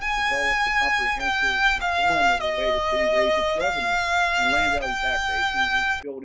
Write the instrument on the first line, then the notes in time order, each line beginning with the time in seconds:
violin
0.00 G#5
1.19 G5
1.80 F5
2.39 D#5
3.59 F5
4.81 G5